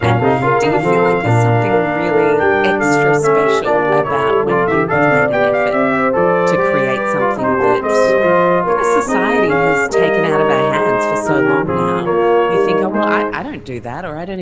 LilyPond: <<
  \new Staff \with { instrumentName = "trumpet" } { \time 4/4 \tempo 4 = 144 f''1~ | f''4.~ f''16 g''4 f''4 e''16~ | e''8. d''4 cis''4 d''8 e''8 f''16~ | f''8. g''8 f''8 e''4 d''4~ d''16~ |
d''4.~ d''16 c''4 dis''4~ dis''16~ | dis''8. cis''4 dis''4 f''4 dis''16~ | dis''8. cis''4 c''4~ c''16 ais'4 | gis'4 cis''2 c''4 | }
  \new Staff \with { instrumentName = "horn" } { \time 4/4 ais'8 a'8 ais'4 a'4 ais'4~ | ais'2~ ais'8. a'4~ a'16~ | a'16 g'8 f'8 g'8 a'2 d''16~ | d''2~ d''16 c''4.~ c''16~ |
c''8. b'4 g'4 c''4~ c''16~ | c''8. ais'4 gis'2 ais'16~ | ais'4.~ ais'16 gis'4~ gis'16 g'4 | f'2 dis'2 | }
  \new Staff \with { instrumentName = "trombone" } { \time 4/4 cis'8 dis'8 f'8 dis'16 d'16 c'4 d'4~ | d'2.~ d'8. cis'16~ | cis'8. d'4 e'4 f'8 g'8 a'16~ | a'8. g'2 a'4 g'16~ |
g'4~ g'16 f'8 dis'8 d'8 c'4 f'16~ | f'4.~ f'16 dis'4 cis'4 ais16~ | ais8. dis'2~ dis'8. cis'8 | c'4 ais2 gis4 | }
  \new Staff \with { instrumentName = "tuba" } { \time 4/4 ais,8 c8 cis8 dis8 f4 ais,4 | ais4 a8. g4 d4 a16~ | a8. ais4 a8 g8 f8 e8 d16~ | d16 c'8 b4 c'4 f4 g16~ |
g4.~ g16 c'8 ais8 gis8 g8 f16~ | f8. ais4 c'4 cis'4 g16~ | g4.~ g16 gis4~ gis16 dis4 | f4 ais4 g4 gis4 | }
>>